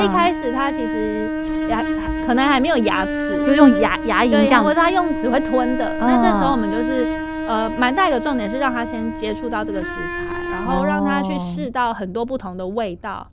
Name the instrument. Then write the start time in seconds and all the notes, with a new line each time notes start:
cello
0.00 D#4
2.92 D4
3.91 D#4
9.81 F4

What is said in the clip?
一开始他其实牙可能还没有牙齿，就用牙牙龈这样，或者他用只会吞的。那这时候我们就是。呃，蛮大一个重点是让他先接触到这个食材，然后让他去试到很多不同的味道。